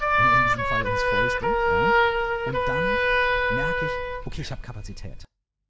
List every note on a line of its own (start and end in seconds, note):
0.00 0.57 D5
0.57 0.84 C#5
0.84 1.40 B4
1.41 2.53 A#4
2.53 4.22 B4